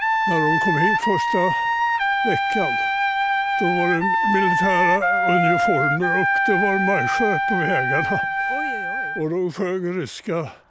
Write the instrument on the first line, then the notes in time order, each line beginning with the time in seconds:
trumpet
0.00 A5
1.01 A#5
1.99 G5
4.00 A5
5.00 F5
6.00 G5